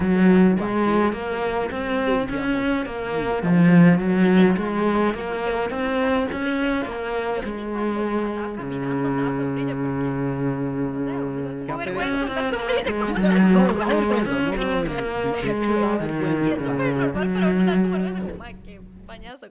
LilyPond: \new Staff \with { instrumentName = "cello" } { \time 4/4 \tempo 4 = 105 fis4 gis4 ais4 c'4 | cis'4 ais4 f4 fis4 | gis4 ais4 c'4 cis'4 | ais4 gis2 cis4~ |
cis1~ | cis4 cis'8 c'8 ais8 gis8 fis4 | gis4 cis'8 c'8 ais4 gis4 | dis4 cis4 fis2 | }